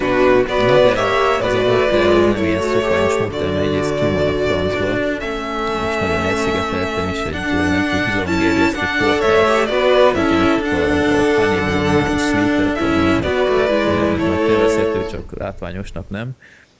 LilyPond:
<<
  \new Staff \with { instrumentName = "violin" } { \time 4/4 \tempo 4 = 127 b'4 d''4 e''4 d''4~ | d''4 cis''2 d''4~ | d''2. e''4~ | e''2.~ e''8 fis''8~ |
fis''4. a''4 fis''4 e''8~ | e''8 d''4 e''4 fis''4.~ | fis''2. e''4 | d''2 cis''2 | }
  \new Staff \with { instrumentName = "violin" } { \time 4/4 fis'4 b'4 cis''4 b'4~ | b'4 a'2.~ | a'1~ | a'1~ |
a'2. d''8 cis''8~ | cis''8 b'4 a'2~ a'8~ | a'1 | b'2 a'2 | }
  \new Staff \with { instrumentName = "viola" } { \time 4/4 d'4 fis'4 g'4 fis'4 | f'4 e'8 fis'8 g'4 fis'4~ | fis'2. cis'4~ | cis'2.~ cis'8 d'8~ |
d'4. e'4 d'8 a'4 | g'8 fis'4 e'4 d'4.~ | d'2. e'4 | fis'4 e'2. | }
  \new Staff \with { instrumentName = "cello" } { \time 4/4 b,4 b4 ais4 b8 a8 | gis4 a2 d4~ | d2 d'4 a4~ | a2.~ a8 d'8~ |
d'4. cis'4 d'4 a8~ | a8 b4 cis'4 d'4.~ | d'8 d4 d'4. cis'4 | b8 a8 gis4 a2 | }
>>